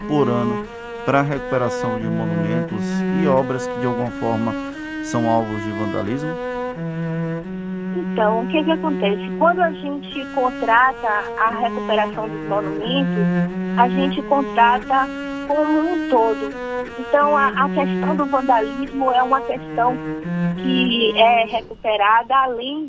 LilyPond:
\new Staff \with { instrumentName = "cello" } { \time 4/4 \tempo 4 = 89 gis4 ais4 b4 e4 | fis4 b4 cis'4 dis'4 | e'4 b4 e4 fis4~ | fis2. cis'4 |
ais4 gis4 dis4 f4 | fis4 gis4 cis'4 dis'4 | cis'8 b8 ais8 gis8 fis4 cis'4 | ais4 dis4 f8 fis8 gis4 | }